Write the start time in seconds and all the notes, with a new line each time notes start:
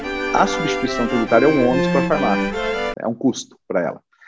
0.00 B3 D4 G4 G5
0.45 F5
0.86 C4 E5
1.07 D4 F5
1.26 C3 E4 C5 G5
1.68 F3 F4 A5
1.92 E4
2.11 G3 D4 B4 G5
2.49 A3 A4 C5 F5
2.73 B3 D5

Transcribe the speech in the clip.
a substituição tributária é um ônus para a farmácia, é um custo para ela.